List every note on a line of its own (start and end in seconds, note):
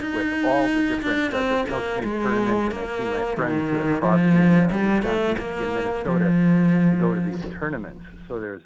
0.00 1.01 D#4
1.01 1.31 D4
1.31 1.65 C4
1.69 2.03 A#3
2.03 2.71 G#3
2.71 3.37 A#3
3.37 4.02 D#3
4.02 4.69 F3
4.70 5.02 G3
5.02 5.36 A3
5.38 6.05 A#3
6.06 7.41 F3